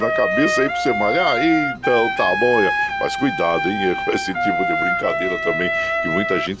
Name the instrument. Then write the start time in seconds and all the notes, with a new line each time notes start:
trumpet
0.00 D#5
0.68 F5
1.82 G5
2.17 G#5
2.88 G5
4.34 F5
5.03 E5